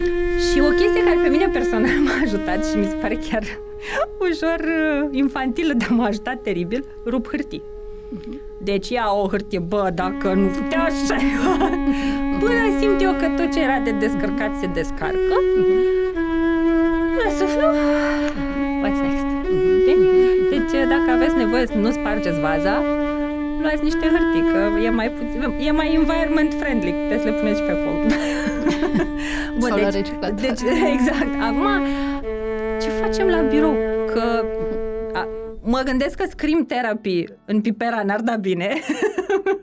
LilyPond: \new Staff \with { instrumentName = "viola" } { \time 4/4 \tempo 4 = 54 f'2 dis'4 gis'4~ | gis'1~ | gis'4 cis'2.~ | cis'4. fis'4 e'4 d'8~ |
d'8 cis'4 fis'4 e'4 d'8~ | d'4. e'4 d'4.~ | d'2.~ d'8 b8 | cis'4 a2. | }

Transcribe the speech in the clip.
Și o chestie care pe mine personal m-a ajutat și mi se pare chiar ușor uh, infantilă, dar m-a ajutat teribil, rup hârtii. Uh-huh. Deci ia o hârtie, bă, dacă nu te așa. Până simt eu că tot ce era de descărcat uh-huh. se descarcă. Uh-huh Răsuflu? Uh-huh. What's next? Uh-huh. Știi? Uh-huh. Deci, dacă aveți nevoie să nu spargeți vaza, luați niște hârtii, că e mai puțin, e mai environment friendly, puteți să le puneți și pe foc. Bun, Sau deci, la reciclat. Deci, exact. Acum, ce facem la birou? Că uh-huh. a, mă gândesc că scrim therapy în pipera n-ar da bine.